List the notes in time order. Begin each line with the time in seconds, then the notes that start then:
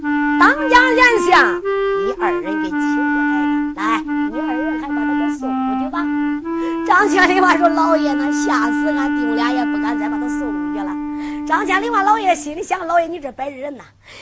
0.00 D4
0.54 D#4
1.07 F4
1.61 G4
2.16 F4
2.42 D#4
2.68 D4
3.75 D#4
4.04 D4
4.29 D#4
4.84 D4
5.37 C4
5.91 D4
6.41 E4
6.98 D4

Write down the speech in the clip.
当家严相，你二人给请过来的。来，你二人还把他给送过去吧。张千里万说：“老爷，那吓死俺弟兄俩也不敢再把他送过去了。”张千里万老爷心里想：“老爷，你这白人呐，